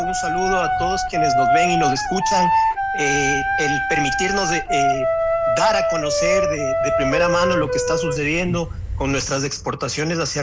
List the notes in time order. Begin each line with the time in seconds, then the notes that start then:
0.00 F#5
1.12 F5
1.67 F#5
1.95 G#5
2.06 F#5
2.19 A5
2.75 G5
4.66 F5
4.93 E5
6.01 D5
6.56 E5
7.11 C5
7.66 B4